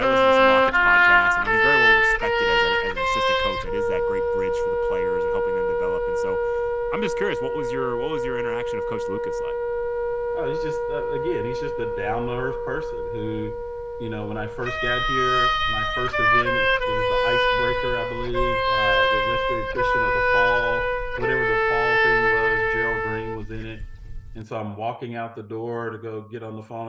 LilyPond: \new Staff \with { instrumentName = "oboe" } { \time 4/4 \tempo 4 = 82 c'4 f'4 a'4 ais'4 | c''4 ais'2.~ | ais'1~ | ais'1~ |
ais'1 | dis''2 d''8 c''8 b'4~ | b'4 c''2 b'4~ | b'4 a'2. | }